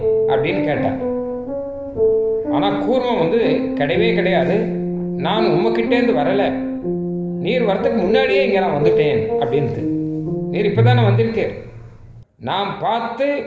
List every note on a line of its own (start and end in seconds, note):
0.00 0.49 A3
0.49 0.74 D4
0.76 0.98 C4
0.98 1.46 B3
1.46 1.95 C#4
1.96 2.44 A3
2.44 2.93 D4
2.94 3.41 B3
3.41 3.90 C4
3.93 5.36 F3
5.36 5.85 F4
5.86 6.82 C4
6.82 7.80 F3
7.80 8.05 A#3
8.06 8.27 A3
8.27 8.76 G3
8.80 9.28 A3
9.28 9.76 A#3
9.76 10.25 D#3
10.26 10.74 F3
10.74 11.23 A#2